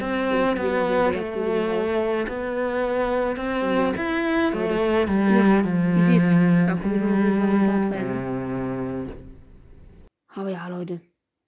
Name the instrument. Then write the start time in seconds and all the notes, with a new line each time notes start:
cello
0.00 C4
0.56 B3
1.13 A3
2.27 B3
3.36 C4
3.96 E4
4.52 A3
5.07 G3
5.64 F3
6.82 G3
7.93 C3